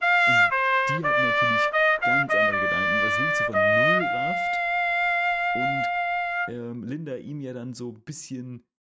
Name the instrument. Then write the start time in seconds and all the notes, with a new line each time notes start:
trumpet
0.01 F5
0.50 C5
1.03 D5
1.72 D#5
2.01 F5
2.28 D#5
2.51 D5
3.53 D#5
4.00 F5